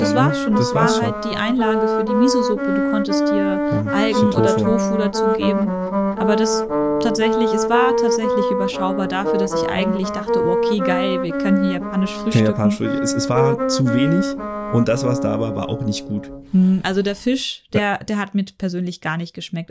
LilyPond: \new Staff \with { instrumentName = "bassoon" } { \time 4/4 \tempo 4 = 117 d'8 cis'8 b8 a8 gis4 a4 | b4 cis'4 d'4. cis'8 | b8 a8 g4 a8 g8 fis8 g8 | a4 d4 a4 ais4 |
b4 cis4 dis8 e8 fis8 gis8 | ais4 c'4 cis'4 gis4~ | gis4 cis'4 ais8 c'8 cis'4 | gis4 cis2. | }